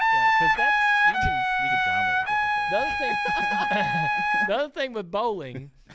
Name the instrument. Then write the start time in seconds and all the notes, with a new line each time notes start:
trumpet
0.00 A5
0.56 G#5
1.13 F#5
2.26 G#5